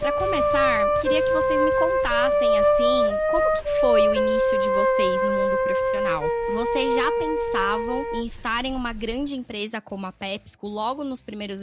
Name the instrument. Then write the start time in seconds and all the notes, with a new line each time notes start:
flute
0.00 D5
1.04 C5
2.08 D5
3.08 D#5
3.64 D5
4.14 C5
6.19 A#4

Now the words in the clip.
Para começar, queria que vocês me contassem assim, como que foi o início de vocês no mundo profissional? Vocês já pensavam em estar em uma grande empresa como a PepsiCo logo nos primeiros